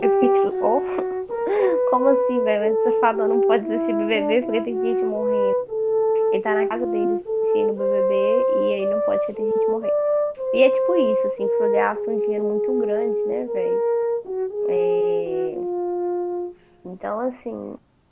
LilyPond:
\new Staff \with { instrumentName = "horn" } { \time 4/4 \tempo 4 = 116 g'4 fis'4. ais'8 b'4~ | b'4 a'4 g'4 e'4 | d'8 e'8 fis'4 b'4 a'4~ | a'8 g'8 f'4 a'4 c''4~ |
c''4 d''4 a'4 d''4 | c''2 ais'4 gis'4~ | gis'2 ais'4. fis'8 | gis'4. fis'8 f'2 | }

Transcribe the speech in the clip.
Eu fiquei tipo, ó, oh, como assim, velho? Esse safadão não pode assistir BBB porque tem gente morrendo. Ele tá na casa dele assistindo BBB e aí não pode porque tem gente morrendo. E é tipo isso, assim, foi gasto um dinheiro muito grande, né, velho? É... Então, assim,